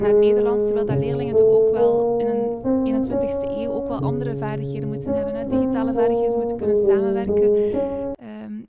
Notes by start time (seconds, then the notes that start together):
0.00 G#3
0.89 C#3
1.32 A3
1.75 A#3
2.64 C4
3.10 C#4
3.98 C#3
5.06 C#4
5.50 C4
5.94 A#3
6.61 G#3
6.82 G3
7.27 G#3
7.73 C#4